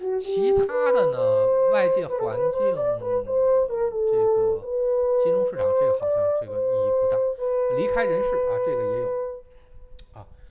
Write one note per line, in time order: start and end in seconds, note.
0.00 0.23 F#4
0.24 0.69 G4
0.69 1.14 B4
1.14 2.06 C5
2.08 2.19 B4
2.19 2.31 A4
2.31 2.53 B4
2.53 2.76 C5
2.76 2.99 D5
3.01 3.24 B4
3.26 3.69 C5
3.69 3.91 A#4
3.91 4.60 A4
4.62 5.54 B4
5.54 6.00 C5
6.00 6.46 D5
6.46 7.38 C5
7.38 9.46 B4